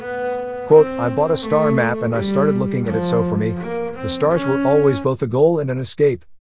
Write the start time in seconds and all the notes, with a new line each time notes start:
0.00 B3
0.73 C4
1.42 A3
2.16 G3
2.89 F3
3.62 A#3
3.95 C4
4.33 C#4